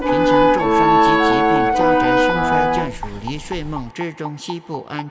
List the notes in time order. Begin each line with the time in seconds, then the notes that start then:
0.00 B3 D4 B4 G#5
0.58 A3 E4 C#5 A5
1.17 F#5
1.72 B3 D#4 B4
2.29 E3 B3 G#5